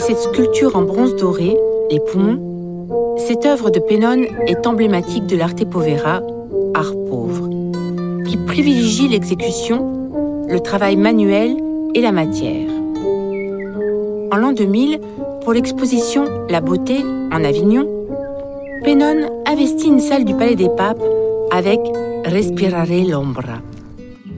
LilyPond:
\new Staff \with { instrumentName = "tuba" } { \time 4/4 \tempo 4 = 83 ais8 a8 g4 a4 f4 | ais4 a4 ais4 f4 | ais4 g4 f2~ | f4 ais8 c'8 d'8 ais8 dis'4~ |
dis'2 g4 gis4~ | gis4 cis'8 c'8 ais4 c'4 | gis4 cis'4 ais4 dis'8 d'8 | c'8 ais8 a4 ais4 f4 | }